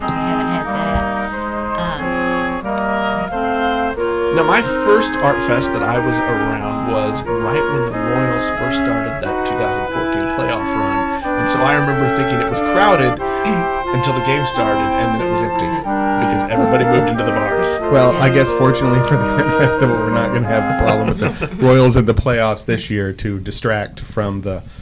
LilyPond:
<<
  \new Staff \with { instrumentName = "flute" } { \time 4/4 \tempo 4 = 91 gis'4 ais'4 c''4 cis''4 | dis''4 f''4 cis''4 c''4 | ais'2 gis'4 cis''4 | dis''4 e''4 fis''4 gis''4 |
a''4 g''2 f''4 | g''4 a''4 g''4 a''4 | g''4 f''4 dis''2 | d''4 dis''4 c''4 f''4 | }
  \new Staff \with { instrumentName = "oboe" } { \time 4/4 dis'2. gis'4 | ais'4 c''4 ais'4. gis'8~ | gis'8 g'16 f'16 g'4 dis'4 ais'4 | gis'2 b'2 |
cis''4 d''4 e''4 d''4 | c''1 | ais'4 a'4 g'4 c''4~ | c''8 ais'2~ ais'8 gis'4 | }
  \new Staff \with { instrumentName = "clarinet" } { \time 4/4 c'4 ais4 gis4 c'4 | ais4 c'4 f'4 dis'4 | f'4 dis'8 cis'8 c'4 f'4 | dis'4 cis'4 fis'4 e'4~ |
e'4 d'4 a'2 | g'4 f'4 e'4 f'8 e'8 | d'4 c'8 d'8 dis'8 g'8 f'4~ | f'4 dis'2 c'4 | }
  \new Staff \with { instrumentName = "bassoon" } { \time 4/4 gis4 g4 gis4 f4 | g4 a4 ais4 c'4 | cis'4 dis'4 gis4 ais4 | c'4 cis'4 dis'4 e'4 |
cis'4 b4 cis'4 d'4 | e'4 f'4 c'4 f4 | g4 a8 ais8 c'8 ais8 a8 f8 | ais8 gis8 g8 dis8 gis8 g8 gis8 f8 | }
>>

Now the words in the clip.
We haven't had that. Um, Now, my first art fest that I was around was right when the Royals first started that 2014 playoff run, and so I remember thinking it was crowded until the game started, and then it was empty because everybody moved into the bars. Well, Yeah. I guess fortunately for the art festival, we're not going to have the problem with the Royals in the playoffs this year to distract from the